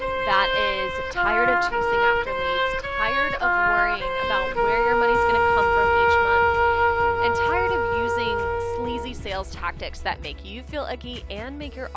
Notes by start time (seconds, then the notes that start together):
0.00 C5
1.14 F4
1.71 A#4
2.25 C5
2.82 C#5
3.40 F4
4.00 C5
4.55 A#4